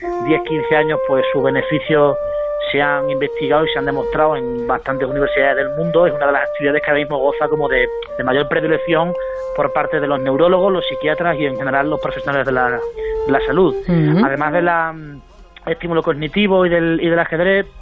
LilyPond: \new Staff \with { instrumentName = "horn" } { \time 4/4 \tempo 4 = 130 f'4 ais'4 c''4 ais'8 c''8 | d''2 c''4 ais'4~ | ais'2~ ais'8 c''8 d''4~ | d''2.~ d''8 ais'8~ |
ais'4. d''4 c''4.~ | c''1~ | c''2. ais'4 | a'4. g'8 fis'4 d'4 | }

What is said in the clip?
10, 15 años pues sus beneficios se han investigado y se han demostrado en bastantes universidades del mundo, es una de las actividades que ahora mismo goza como de mayor predilección por parte de los neurólogos, los psiquiatras y en general los profesionales de la, de la salud. Además de la mm, estímulo cognitivo y del, y del ajedrez,